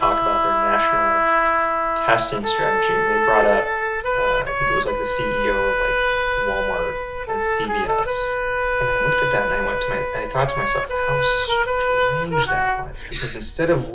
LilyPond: \new Staff \with { instrumentName = "oboe" } { \time 4/4 \tempo 4 = 149 e'1~ | e'2 a'2~ | a'2 b'4 cis''4 | b'1~ |
b'2 a'4 gis'8 a'8 | b'1~ | b'2 cis''4 b'4~ | b'8 ais'8 b'4. ais'8 fis'4 | }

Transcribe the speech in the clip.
talk about their national testing strategy, and they brought up, uh, I think it was like the CEO of like Walmart and CVS, and I looked at that and I went to my, I thought to myself, how strange that was because instead of